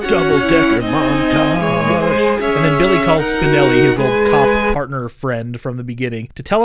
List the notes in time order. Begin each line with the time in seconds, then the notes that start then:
0.00 C#4 F#4 C#5 F#5
0.42 E4
0.80 C4 D#4 D#5 G#5
1.58 G#3 G#4 C#5
1.99 C5
2.39 C#4 C#5 E5
3.17 D#4 A#4 F#5
3.39 F#4
3.95 G#3 G#4 B4 G#5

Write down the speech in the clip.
Double decker montage. Yes. And then Billy calls Spinelli, his old cop partner friend from the beginning, to tell